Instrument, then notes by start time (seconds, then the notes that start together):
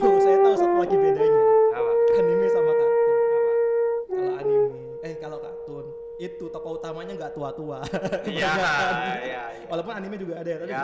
horn
0.00 G4
0.56 F4
0.88 G4
1.17 A4
1.76 A#4
4.09 F#4
4.40 G#4
4.70 A#4